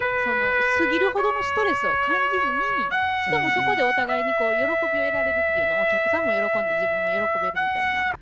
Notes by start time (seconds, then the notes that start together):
0.00 B4
1.17 C#5
2.90 F#5
4.08 E5
7.55 F#5